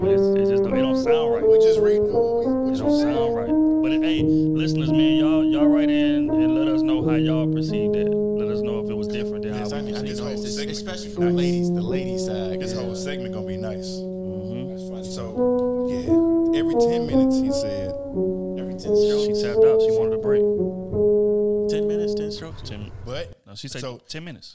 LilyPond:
\new Staff \with { instrumentName = "tuba" } { \time 4/4 \tempo 4 = 86 g4 c'8 ais8 a8 gis8 ais8 c'8 | d'8 ais8 dis'4 dis4 dis'4 | d'4 dis'4 dis4 gis4~ | gis1 |
f4 fis2.~ | fis2 b4 e'4 | ais8 c'8 cis'4 fis4 gis4 | a4 gis8 fis8 gis2 | }